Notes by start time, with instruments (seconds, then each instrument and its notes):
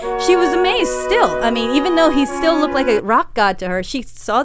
0.00 bassoon A#3, clarinet F#4, oboe C#5, flute F#5
0.75 bassoon B3, oboe B4, flute D#5
1.50 oboe D#5, flute G#5
2.26 bassoon C#4, clarinet F4, oboe C#5
2.66 oboe B4